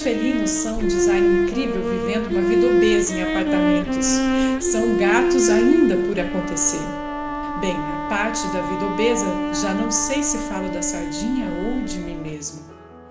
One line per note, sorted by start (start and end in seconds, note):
0.00 0.74 D#4
0.80 1.53 F4
1.53 2.29 A#3
2.29 3.06 F4
3.08 3.45 D#4
3.45 3.83 D4
3.86 4.60 C4
4.60 6.14 F4
6.16 12.31 D4